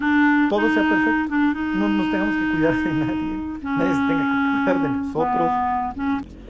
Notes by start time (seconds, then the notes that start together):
0.00 D4
0.55 D#4
1.29 D4
1.53 D#4
3.61 C#4
5.16 B3
5.95 C#4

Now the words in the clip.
Todo sea perfecto. No nos tengamos que cuidar de nadie. Nadie se tenga que cuidar de nosotros.